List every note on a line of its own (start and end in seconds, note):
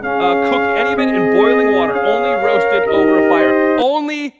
0.00 0.96 C#4
0.00 1.90 G#4
0.00 0.97 F5
0.96 1.91 C4
0.96 2.39 G#4
0.96 1.92 D#5
1.91 2.86 C#4
1.91 2.84 C#5
1.91 2.87 F5
2.40 3.36 A#4
2.84 3.79 G4
2.84 3.82 D#5
2.91 3.82 D#4
3.37 3.82 C5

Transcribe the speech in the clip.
uh, cook any of it in boiling water, only roasted over a fire. Only